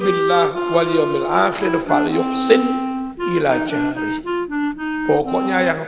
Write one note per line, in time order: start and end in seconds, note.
0.00 0.52 G4
0.52 1.57 F4
1.58 1.84 E4
1.85 2.09 D4
2.09 3.14 C4
3.16 3.43 F4
3.47 3.68 D#4
3.68 3.93 D4
3.93 4.19 D#4
4.23 4.47 F4
4.47 4.73 D4
4.75 5.22 D#4
5.22 5.75 C4